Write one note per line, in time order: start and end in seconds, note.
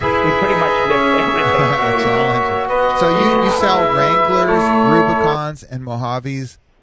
0.00 0.44 E4
0.00 1.77 G#4
0.00 0.88 B4
0.00 2.68 E5
0.44 0.89 D#4
0.88 1.35 C#4
0.88 2.67 C#5
1.35 1.79 B3
1.77 2.68 A#3
1.77 3.56 F#4
2.67 3.13 B3
2.67 4.46 B4
2.67 3.57 D#5
3.15 3.59 A3
3.59 4.48 G#3
3.59 5.36 E4
3.59 4.46 E5
4.46 5.36 A3
4.46 5.35 A4
4.46 5.36 C#5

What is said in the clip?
we pretty much lift everything here. you know. Challenger. So you, Yeah. you sell Wranglers, Rubicons, and Mojaves,